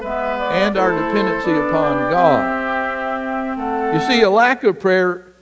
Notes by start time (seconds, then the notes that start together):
0.00 G#3 B3 B4 E5
0.38 D5
0.73 A3 E4 A4 C5
1.41 B3 D4 D5
1.81 G4
2.14 C4 E5
3.56 A3 A4 F#5